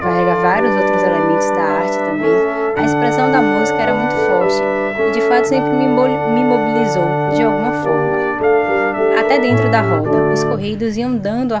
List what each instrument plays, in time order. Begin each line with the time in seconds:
0.00 tuba F3, trombone F4, horn A4, trumpet D5
0.53 tuba G3, trombone D4, horn B4
1.68 trumpet E5
2.18 tuba A3, trombone C#4, horn A4
2.74 tuba D3, trombone D4, trumpet F#5
3.31 tuba D4
3.54 tuba C#4
3.83 tuba B3, horn B4
4.15 tuba A3
4.40 tuba G3, trumpet E5
4.95 tuba A3, trombone C#4, horn A4
5.47 tuba D3, trombone D4, trumpet F#5
7.29 tuba D4
7.82 tuba A#3, horn G4, trumpet D5
8.37 tuba A3, horn A4, trumpet F5
8.67 tuba G3, horn A#4
8.93 tuba A3, horn G4, trumpet E5
9.23 horn A#4
9.48 tuba A2, trombone C#4, horn A4
9.76 horn G4
10.02 tuba D3, trombone A3, horn F#4, trumpet D5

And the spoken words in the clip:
carrega vários outros elementos da arte também, a expressão da música era muito forte e de fato sempre me mobilizou de alguma forma. Até dentro da roda, os corridos iam dando a